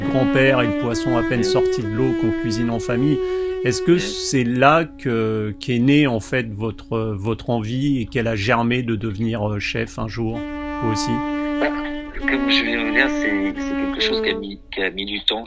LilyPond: \new Staff \with { instrumentName = "viola" } { \time 4/4 \tempo 4 = 133 cis'4 d'4 e'4 fis'4 | e'2 fis'2~ | fis'2 cis'2~ | cis'1~ |
cis'1~ | cis'2. d'4~ | d'2. cis'4 | d'2 cis'4 a4 | }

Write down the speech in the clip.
grand-père et le poisson à peine sorti de l'eau qu'on cuisine en famille. Est-ce que c'est là que qu'est née en fait votre votre envie et qu'elle a germé de devenir euh, chef un jour, vous aussi? Bah, comme je viens de vous dire, c'est, c'est quelque chose qui a mis, qui a mis du temps